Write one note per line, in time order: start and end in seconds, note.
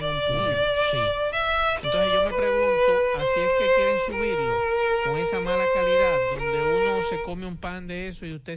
0.00 1.32 D5
1.32 1.78 E5
1.83 2.29 D5
2.30 3.18 B4
3.18 4.10 C5
4.11 5.45 A#4
5.45 6.36 C5
6.39 7.30 A#4